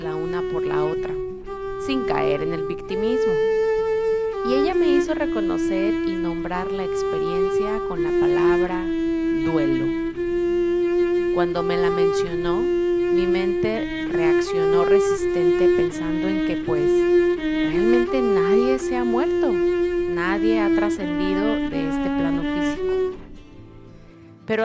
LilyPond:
\new Staff \with { instrumentName = "viola" } { \time 4/4 \tempo 4 = 83 fis'2 g'2 | a'2 g'8 f'8 e'4~ | e'4 g'2 f'4 | e'2 f'2 |
g'4 f'2 dis'8 f'8 | g'4 f'4 dis'4 f'4 | dis'8 f'8 g'4 f'2 | e'4 d'4 cis'4 d'8 fis'8 | }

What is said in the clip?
la una por la otra, sin caer en el victimismo. Y ella me hizo reconocer y nombrar la experiencia con la palabra duelo. Cuando me la mencionó, mi mente reaccionó resistente pensando en que pues realmente nadie se ha muerto, nadie ha trascendido de este plano físico. Pero